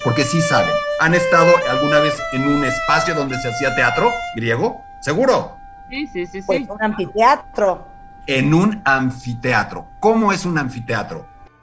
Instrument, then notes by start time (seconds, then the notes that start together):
violin
0.00 D5
1.10 C5
1.61 D5
2.17 E5
3.29 F5
4.37 G5